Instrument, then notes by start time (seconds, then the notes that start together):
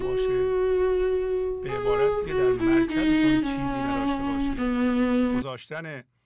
viola
0.00 F#4
1.68 G#4
2.28 F#4
2.59 E4
2.88 D#4
3.42 C#4
4.57 B3